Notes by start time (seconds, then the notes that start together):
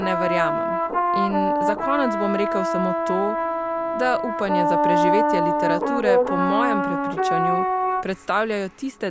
0.00 E4
0.93 F4
1.31 D4
1.79 E4
4.47 D4
5.83 C#4
6.02 B3
6.27 C#4
7.16 F#4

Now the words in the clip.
ne verjamem in za konec bom rekel samo to, da upanje za preživetje literature, po mojem prepričanju, predstavljajo tiste